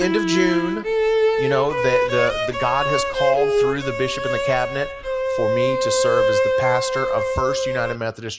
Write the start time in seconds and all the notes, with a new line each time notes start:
0.00 E4
0.83 A4
1.70 B4
2.08 C#5
2.29 D#5
2.53 C#5
3.14 C5
3.35 G#4
3.80 C#5
5.03 C5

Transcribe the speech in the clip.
end of June, you know, the, the, the God has called through the bishop and the cabinet for me to serve as the pastor of First United Methodist